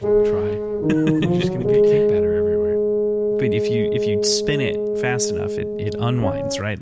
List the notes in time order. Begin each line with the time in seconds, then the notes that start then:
0.01 G#3
0.81 D#3
1.23 F3
1.41 F#3
1.63 G#3
6.21 C#4